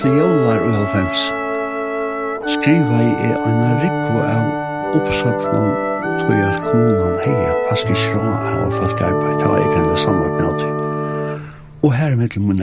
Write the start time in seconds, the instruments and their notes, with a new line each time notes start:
0.00 tuba A3, trombone C#4, horn A4, trumpet E5
2.41 trombone D4, tuba D4, trumpet F#5
3.60 tuba D3
4.80 tuba G3, horn B4
5.42 trumpet E5
6.00 tuba E3, horn G4, trumpet F#5
6.30 trumpet G5
6.61 tuba A3, horn A4, trumpet E5
7.23 trombone B3
7.83 tuba A2, trombone C#4
8.39 horn G4
8.71 trumpet D5
9.00 tuba D3, trombone A3, horn F#4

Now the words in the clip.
til jævlar og i halvfems. Skriva i en rikvo av oppsakna tror jeg at kommunen heier faktisk ikke råd av folk arbeid. Det var egentlig en det nødt Og her er mitt min